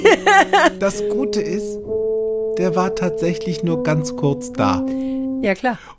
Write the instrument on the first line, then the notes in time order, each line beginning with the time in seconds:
tuba
0.00 F#3
0.92 G#3
1.86 A3
3.68 B3
4.55 C4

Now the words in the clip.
Das Gute ist, der war tatsächlich nur ganz kurz da. Ja, klar.